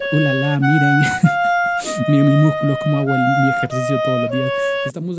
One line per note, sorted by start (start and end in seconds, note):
0.00 0.59 C#5
0.61 1.22 F#5
1.22 1.84 F5
1.84 3.06 D#5
3.06 3.67 F5
3.69 4.30 D#5
4.30 4.90 C#5